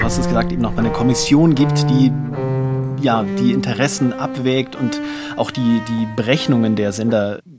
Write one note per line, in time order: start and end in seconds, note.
0.01 0.80 F3
0.81 1.58 D#3
1.58 2.34 D3
2.34 3.13 C3
3.17 3.95 G3
3.95 4.74 C4
4.74 5.52 D4
5.52 6.29 D#4
6.29 7.08 C4